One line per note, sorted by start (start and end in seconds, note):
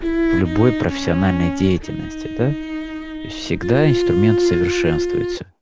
0.02 0.44 E4
0.44 0.87 D#4
0.87 1.77 C#4
1.82 3.60 D#4
3.60 5.37 F4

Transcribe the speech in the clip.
в любой профессиональной деятельности. Да? Всегда инструмент совершенствуется.